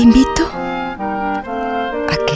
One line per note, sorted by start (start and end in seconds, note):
0.00 0.48 D#3
0.00 0.51 G4
0.00 0.47 D#5
0.00 0.48 A#5
0.50 0.97 F3
0.50 0.96 C4
0.50 0.97 F5
0.50 0.97 G#5
0.96 1.43 G3
0.96 1.18 D#4
0.96 1.42 A#4
0.96 1.44 G5
1.18 1.41 D4
1.42 1.90 A3
1.42 1.91 C4
1.42 2.12 C5
1.42 1.92 F5
1.90 2.34 A#3
1.90 2.14 D4
1.90 2.34 D5
2.12 2.34 G4
2.12 2.34 A#4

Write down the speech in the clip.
invito a que